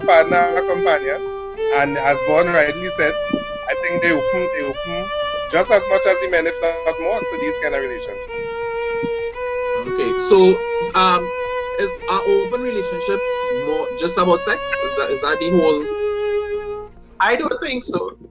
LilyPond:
\new Staff \with { instrumentName = "violin" } { \time 4/4 \tempo 4 = 114 g'2. a'8 ais'8 | c''4 d''2 c''4~ | c''4 d''4. c''16 b'16 c''4 | b'2.~ b'8. ais'16~ |
ais'4.~ ais'16 b'4 fis'4 ais'16~ | ais'8. b'2 ais'4 b'16~ | b'2. cis''4~ | cis''4 c''4 gis'2 | }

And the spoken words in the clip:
partner, a companion. And as Vaughn rightly said, I think they open they open just as much as the men, if not more, to these kind of relationships. Okay, so um, is are open relationships more just about sex? Is that is that the whole? I don't think so.